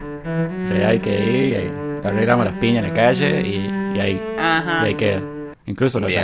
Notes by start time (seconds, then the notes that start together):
0.00 D3
0.24 E3
0.49 F#3
1.01 G3
1.53 D3
2.03 G3
2.29 F#3
2.52 G3
2.80 E3
3.03 F#3
3.55 G3
4.03 A3
4.54 D3